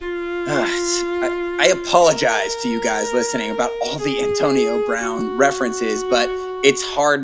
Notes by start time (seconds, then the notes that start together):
0.00 F4
2.02 A#4
3.98 G#4
5.00 F#4